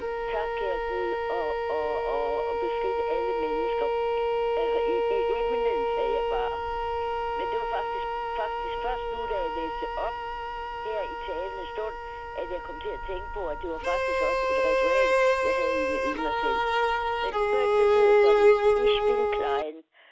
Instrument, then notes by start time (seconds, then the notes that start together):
violin
0.00 A#4
13.84 C5
16.16 A#4
17.31 G#4